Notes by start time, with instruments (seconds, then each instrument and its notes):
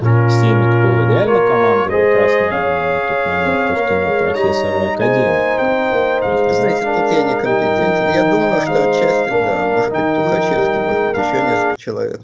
0.00 tuba A#2, trombone C#4, horn F4, trumpet A#4
1.24 tuba A#3, trombone F4, horn A#4, trumpet C#5
1.89 tuba G#3, trombone G#4, horn C5, trumpet D#5
2.50 tuba C#4, horn C#5, trumpet F5
3.45 tuba C4
3.74 tuba A#3, trombone A#4
4.04 tuba G#3
4.34 tuba G3, trombone D#4, trumpet A#5
4.96 tuba G#3, horn C5, trumpet G#5
5.26 tuba A#3
5.58 tuba C4, trumpet G5
5.92 tuba A#3
6.21 tuba G#3, trumpet F5
6.82 trombone D4, horn A#4
7.43 tuba G3, trombone D#4, trumpet G5
7.76 tuba F3
8.08 tuba D#3
8.41 horn C5
8.51 horn D5
8.65 tuba G#3, horn C5, trumpet F5
9.28 tuba A#3, trombone D4, horn A#4
9.89 tuba D#3, trombone D#4, trumpet G5
10.23 tuba F3
10.55 tuba G3
10.85 tuba G#3
11.14 tuba A#3, trombone D4, trumpet F5
11.47 horn G#4